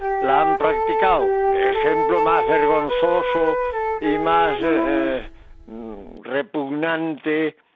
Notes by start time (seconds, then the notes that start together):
0.00 G4
0.59 A4
1.17 G4
1.74 A4
2.87 B4
3.72 A4
4.01 G#4
4.58 E4